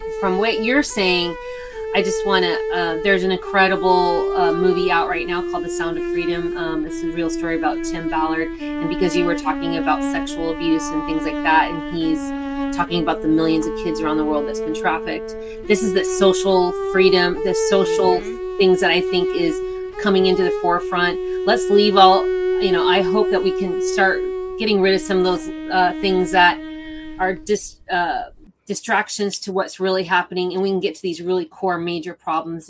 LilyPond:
\new Staff \with { instrumentName = "viola" } { \time 4/4 \tempo 4 = 70 a'4 b'4 a'2 | g'2 f'2 | e'2 d'4 cis'4 | d'2 cis'4 a4~ |
a2~ a16 fis'4 g'8.~ | g'16 a'4 fis'2 gis'8.~ | gis'16 fis'2.~ fis'8.~ | fis'4 dis'2. | }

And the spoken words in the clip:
from what you're saying I just want to. Uh, there's an incredible uh, movie out right now called The Sound of Freedom. Um, it's a real story about Tim Ballard, and because you were talking about sexual abuse and things like that, and he's talking about the millions of kids around the world that's been trafficked. This is the social freedom, the social mm-hmm. things that I think is coming into the forefront. Let's leave all. You know, I hope that we can start getting rid of some of those uh, things that are just uh, distractions to what's really happening and we can get to these really core major problems